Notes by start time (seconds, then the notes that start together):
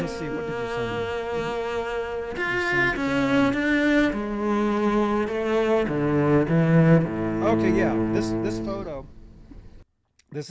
0.00 A#3
2.36 F4
2.95 C#4
3.53 D4
4.13 G#3
5.27 A3
5.88 D3
6.48 E3
7.05 A2